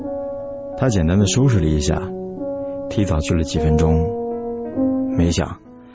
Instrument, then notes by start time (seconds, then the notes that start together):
tuba
0.00 C#4
1.19 F#3
2.36 C#4
3.55 A#3
4.75 C4